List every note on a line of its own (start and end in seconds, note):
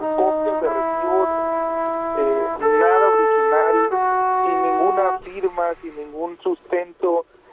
0.00 0.64 D#4
0.64 2.60 E4
2.61 3.90 A4
3.90 5.21 F#4